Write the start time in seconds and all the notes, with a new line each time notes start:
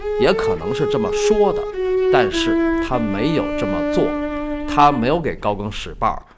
0.00 G#4
0.29 A4
0.59 G#4
1.73 F#4
2.31 E4
2.92 D4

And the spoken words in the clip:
也可能是这么说的，但是他没有这么做。他没有给高更使绊儿，